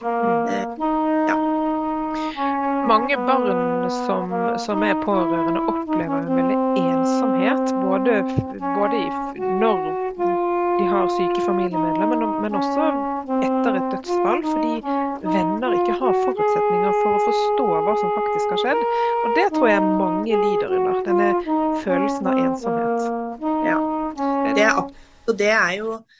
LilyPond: \new Staff \with { instrumentName = "saxophone" } { \time 4/4 \tempo 4 = 77 ais4 dis'2 cis'4 | b4. ais8 dis'8 e'4 dis'16 cis'16 | c'2. cis'4 | fis'4 f'2 dis'4 |
cis'4 c'4 f'8 dis'8 cis'8 dis'8 | f'8 fis'8 gis'2. | ais'4 dis'4 gis'8 fis'8 f'8 dis'8 | cis'8 c'8 ais4 dis'4 cis'4 | }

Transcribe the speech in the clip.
Mm. Mange barn som, som, er pårørende opplever en veldig ensomhet. Både, både i, når de har syke familiemedlemmer, men, men også etter et dødsfall, fordi venner ikke har forutsetninger for å forstå hva som faktisk har skjedd. Og det tror jeg mange lider under, denne følelsen av ensomhet. Ja, det er, og det er jo